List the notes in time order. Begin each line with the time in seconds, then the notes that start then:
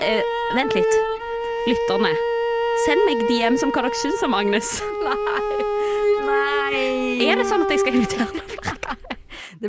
0.00 A#4
0.60 A4
1.19 A#4
4.77 G#4
7.17 G4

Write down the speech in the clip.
eh, vent litt. Lytterne. Send meg DM som hva dere syns om Agnes. Nei! Nei! Er det sånn at jeg skal invitere henne? Det